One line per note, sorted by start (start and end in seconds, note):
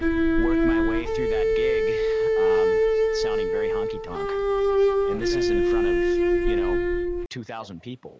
0.00 1.03 E4
1.04 4.14 A4
4.14 5.18 G4
5.20 7.26 F4